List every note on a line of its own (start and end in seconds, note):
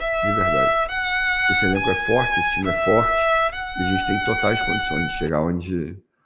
0.00 0.88 E5
0.88 1.75 F#5
1.75 2.63 G#5
2.64 3.51 E5
3.51 5.28 F#5